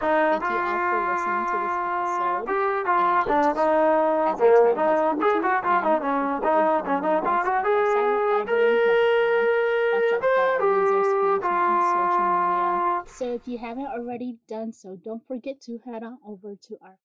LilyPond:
\new Staff \with { instrumentName = "trombone" } { \time 4/4 \tempo 4 = 147 dis'4 f'2.~ | f'2 g'4 f'4 | d'8. dis'2 ais4 dis'16~ | dis'8. gis'8 fis'8 f'8 dis'8 cis'4 dis'16~ |
dis'8. cis'8 dis'8 f'8 fis'8 gis'4~ gis'16~ | gis'8. ais'2.~ ais'16~ | ais'4 c''4 g'2 | f'1 | }